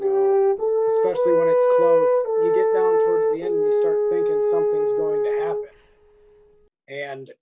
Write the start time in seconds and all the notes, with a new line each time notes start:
0.00 G4
0.59 A4
1.14 B4
2.24 A4
3.41 G#4